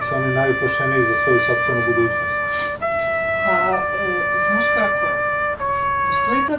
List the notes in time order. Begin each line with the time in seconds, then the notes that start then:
0.00 D5
2.81 E5
3.72 D5
5.58 C#5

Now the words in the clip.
su oni najuplašeniji za svoju sobstvenu budućnost. Pa, e, znaš kako, postoji ta